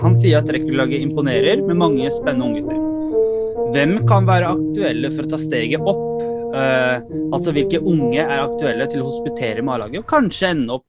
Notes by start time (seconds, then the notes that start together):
0.00 A#2
0.40 D#3
1.31 G3
1.75 G#3
1.99 A#3
2.22 C4
2.40 D4
2.66 D#4
3.11 A3
3.55 A#3
3.99 A#2
4.44 D#3
5.77 A#3
7.09 D#3
7.31 F3
7.54 G3
7.77 D#3
7.98 A#3